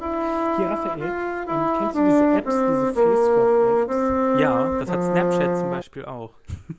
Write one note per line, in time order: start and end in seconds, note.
0.00 0.97 E4
0.99 1.46 F4
1.46 1.93 E4
1.93 2.41 D4
2.45 2.93 C4
2.95 3.87 A#3
3.87 4.83 C4
4.86 5.82 F3